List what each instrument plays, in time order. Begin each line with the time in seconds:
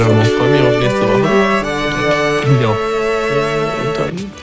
0.00 cello D4, viola F#4, violin A4 D5
0.82 cello G3, viola G4, violin B4
1.22 violin C#5 E5
1.60 cello D3, viola A4, violin D5 F#5
2.43 cello A3, violin C#5 E5